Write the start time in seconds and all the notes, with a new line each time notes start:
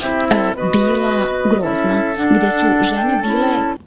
0.00 C4 E4 G4 E5
0.29 A4
0.53 B3 F#4 B4 D#5
1.60 C#4 E4 A4 E5
2.15 D4 F#5
2.96 G5
3.21 C#4 E4 A5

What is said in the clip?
e, bila grozna, gde su žene bile